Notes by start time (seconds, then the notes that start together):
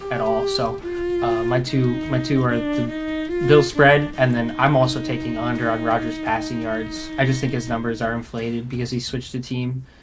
0.00 G4
0.82 F4
1.66 D#4
2.49 D4
2.88 D#4
3.28 F4
3.74 D4
4.12 D#4